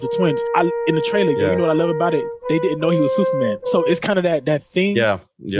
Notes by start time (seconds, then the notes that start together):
0.00 A#4
2.42 B4
2.80 C5
3.62 B4